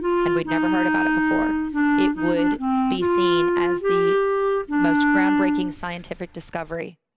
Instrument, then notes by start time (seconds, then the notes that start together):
clarinet
0.00 F4
0.44 D#4
1.71 D4
2.14 D#4
2.34 D4
2.58 C4
2.98 F4
3.80 G4
4.68 D4